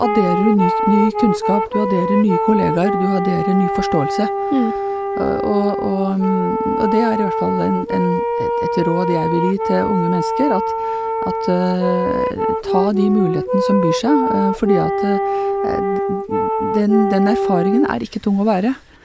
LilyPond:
\new Staff \with { instrumentName = "saxophone" } { \time 4/4 \tempo 4 = 107 gis'4 a'4 gis'8 a'8 b'4 | a'4 g'2.~ | g'2. a'4~ | a'2 ais'2~ |
ais'4 a'2.~ | a'4 b'4 a'8 g'8 fis'4 | b'4 a'4 g'2~ | g'4 a'4 g'2 | }